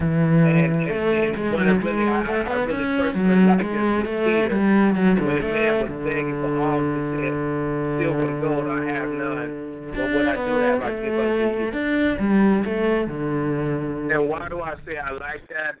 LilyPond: \new Staff \with { instrumentName = "cello" } { \time 4/4 \tempo 4 = 133 e2 a4 gis8 fis8 | gis4 a8 b8 cis'4 fis4 | gis4 a4 g4 fis8 d8 | a4 d2.~ |
d1~ | d2 d'4 b4 | a2 d'4 g4 | a4 d2. | }